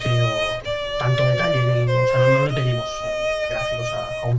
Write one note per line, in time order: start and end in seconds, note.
0.00 0.60 D#5
0.64 1.87 D5
1.87 2.49 C5
2.49 4.33 D#5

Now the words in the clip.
tenido tanto detalle o sea no, no le pedimos eh, gráficos a, a un